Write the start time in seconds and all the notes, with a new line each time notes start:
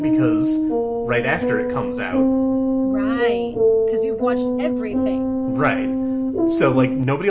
0.00 D#4
0.69 A#3
1.39 B3
2.11 C4
3.17 A#3
3.55 A3
4.19 B3
4.93 C4
6.37 E4
6.71 C4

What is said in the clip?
because right after it comes out, Right. Because you've watched everything. right. So like nobody